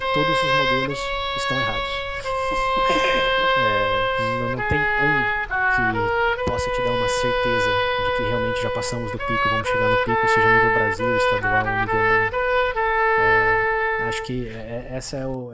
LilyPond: \new Staff \with { instrumentName = "oboe" } { \time 4/4 \tempo 4 = 134 c''2 cis''2~ | cis''4 c''2.~ | c''2~ c''16 gis'4.~ gis'16~ | gis'16 fis'4 ais'4 b'4.~ b'16~ |
b'1~ | b'8 cis''4 b'4 a'4.~ | a'8 b'4 fis'8 g'8 a'4 b'8~ | b'8 a'2.~ a'8 | }